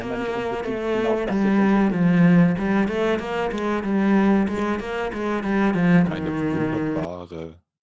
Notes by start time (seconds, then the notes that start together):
0.00 A#3
0.64 A3
1.29 G3
1.91 F3
2.58 G3
2.88 A3
3.19 A#3
3.51 G#3
3.83 G3
4.48 G#3
4.80 A#3
5.13 G#3
5.43 G3
5.74 F3
6.07 D#3